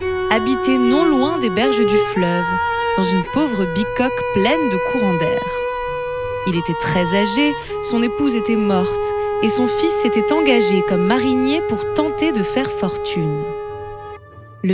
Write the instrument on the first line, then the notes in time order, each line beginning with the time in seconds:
violin
0.00 F#4
1.61 G#4
2.15 A#4
3.25 B4
6.54 A#4
7.67 G#4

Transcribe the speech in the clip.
habitait non loin des berges du fleuve, dans une pauvre bicoque pleine de courants d'air. Il était très âgé, son épouse était morte, et son fils s'était engagé comme marinier pour tenter de faire fortune. Le